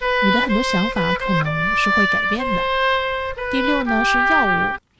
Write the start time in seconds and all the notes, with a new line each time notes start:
0.00 B4
0.48 C5
0.95 B4
1.20 C5
1.44 D5
2.38 C5
3.36 B4
3.85 G4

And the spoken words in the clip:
你的很多想法可能是会改变的。第六呢是药物，